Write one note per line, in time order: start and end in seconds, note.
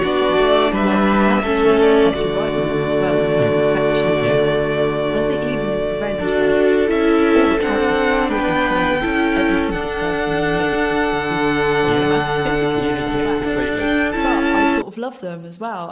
0.00 0.37 B3
0.00 1.44 D4
0.00 0.71 F#4
0.00 0.74 D5
0.37 0.72 A3
0.72 1.42 G3
0.72 1.41 B4
0.72 1.80 E5
1.41 2.12 A3
1.41 2.15 C#4
1.41 2.12 A4
1.81 6.89 D5
2.12 6.18 D3
2.12 6.21 A3
2.12 6.18 F#4
6.18 6.89 D4
6.18 6.87 F#4
6.18 8.29 A4
6.87 7.59 C#4
6.87 7.58 E4
6.87 7.59 E5
7.59 8.32 C4
7.59 9.00 D4
7.59 8.30 F#5
8.29 9.02 B3
8.29 8.99 B4
8.29 9.70 G5
9.00 9.73 C#4
9.00 9.72 E4
9.00 14.82 A4
9.70 11.12 D4
9.70 14.13 D4
9.70 13.76 F#5
11.12 13.42 D3
13.43 14.14 D4
13.79 14.11 G5
14.11 14.82 C#4
14.11 14.82 E4
14.11 14.82 A5